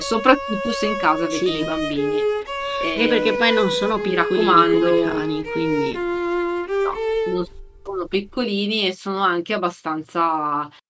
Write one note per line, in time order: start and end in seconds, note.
0.00 1.45 C#5
1.45 1.95 D#5
1.95 2.45 G#4
2.46 2.96 C#5
2.96 3.95 B4
3.95 5.43 G#4
5.44 5.94 A#4
5.94 6.67 F4
6.67 6.92 G4
6.94 7.44 A4